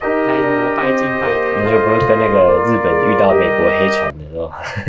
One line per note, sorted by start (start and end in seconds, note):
0.00 0.41 D#4
0.00 1.64 G4
0.00 0.82 A#4
0.00 2.45 D#5
0.41 0.80 D4
0.80 1.22 C4
0.80 2.47 C5
1.24 1.64 A#3
1.64 2.45 A3
1.64 3.28 F4
2.45 2.86 A#3
2.45 4.10 A#4
2.45 3.28 D5
2.86 3.27 G#3
3.28 4.10 G3
3.28 4.10 G4
3.28 4.10 D#5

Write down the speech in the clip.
来膜拜敬拜他，那就不会跟那个日本遇到美国黑船的时候，